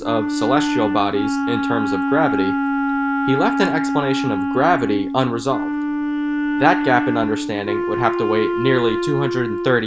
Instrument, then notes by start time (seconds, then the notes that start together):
clarinet
0.00 D4
1.09 C#4
5.46 D4
7.63 F4